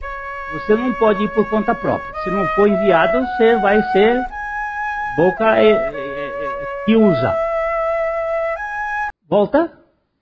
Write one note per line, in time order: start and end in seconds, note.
0.01 2.13 C#5
2.13 2.66 D#5
2.67 3.20 E5
3.20 4.27 F#5
4.30 5.37 G#5
5.37 5.91 E5
5.92 6.96 C#5
6.96 8.55 E5
8.55 9.09 G#5